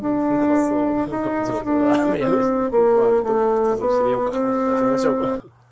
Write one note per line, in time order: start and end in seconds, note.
0.00 1.07 D4
1.11 1.64 D#4
1.64 2.18 D4
2.18 2.71 C4
2.71 3.22 A#3
3.22 3.76 A3
3.80 4.31 B3
4.31 5.38 C4